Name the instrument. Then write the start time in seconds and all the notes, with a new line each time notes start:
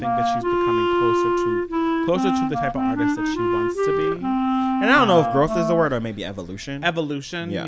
clarinet
0.00 A#3
0.41 F4
1.68 E4
2.12 C4
2.51 A#3
2.73 C4
2.94 D4
3.14 D#4
3.35 F4
3.74 G4
4.19 C4
5.05 A#3
5.45 A3